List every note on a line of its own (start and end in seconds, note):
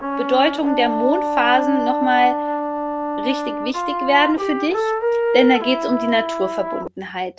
0.00 0.62 C#4
0.63 3.73 D4
3.73 4.36 F4
4.38 4.69 G4
4.73 5.01 A4
5.01 5.60 A#4
5.60 6.85 E4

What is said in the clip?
Bedeutung der Mondphasen nochmal richtig wichtig werden für dich, denn da geht es um die Naturverbundenheit.